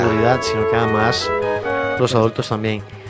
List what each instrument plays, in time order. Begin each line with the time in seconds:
0.00 tuba C#4, trombone E4, horn G#4, trumpet C#5
0.20 tuba B3
0.41 tuba A3, horn A4
0.80 tuba G#3, trombone F#4, trumpet D#5
1.02 tuba F#3
1.20 tuba G#3, trombone E4, horn B4, trumpet E5
1.41 trombone D#4, trumpet G#5
1.61 tuba A#3, trombone C#4, horn C#5, trumpet F#5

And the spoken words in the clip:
seguridad, sino que además los adultos también.